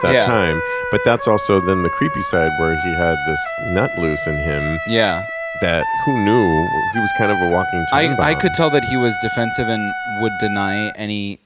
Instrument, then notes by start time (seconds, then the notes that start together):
trumpet
0.00 B4
1.17 C#5
2.32 F#5
3.45 E5
5.80 A5
6.94 G5
7.51 F#5